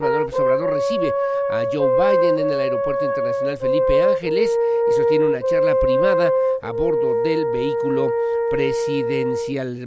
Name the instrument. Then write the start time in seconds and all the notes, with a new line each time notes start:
horn
0.00 A#4
0.32 C5
0.59 C#5
1.78 C5
2.36 C#5
3.60 C5
4.22 A#4
5.40 C5
6.63 A#4